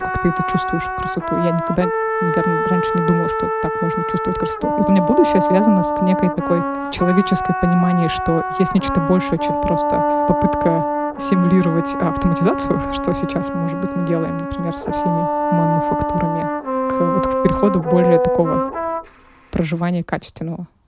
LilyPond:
\new Staff \with { instrumentName = "trombone" } { \time 4/4 \tempo 4 = 101 fis'2 e'4 a'4~ | a'2.~ a'8. d'16~ | d'2~ d'8. cis'4 fis'16~ | fis'2~ fis'8. cis'4 d'16~ |
d'2~ d'8. cis'4~ cis'16~ | cis'1~ | cis'4 d'2. | c'2 b4 c'8 e'8 | }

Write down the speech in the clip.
как ты это чувствуешь, красоту. Я никогда наверное, раньше не думала, что так можно чувствовать красоту. И вот у меня будущее связано с некой такой человеческой пониманием, что есть нечто большее, чем просто попытка симулировать автоматизацию, что сейчас, может быть, мы делаем, например, со всеми мануфактурами, к, вот, к переходу более такого проживания качественного